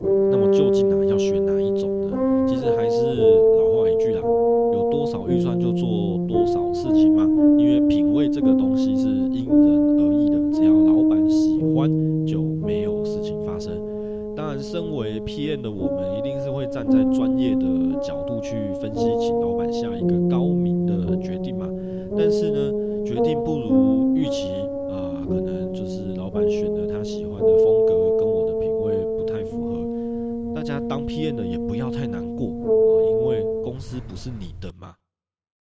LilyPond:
\new Staff \with { instrumentName = "tuba" } { \time 4/4 \tempo 4 = 57 g2 c'8 ais8 a4 | ais4 f4 f'8 dis'8 d'4 | c'4 d'4 dis'4 dis4 | gis2. cis'4 |
c'4 cis'4 ais4 f4 | fis4 gis4 ais8 c'8 cis'4 | fis4 gis4 a2 | ais2. a4 | }